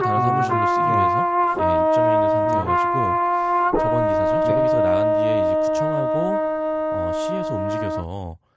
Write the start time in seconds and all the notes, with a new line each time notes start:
0.00 F#4
0.50 F4
1.58 D#4
2.66 F4
3.75 D#4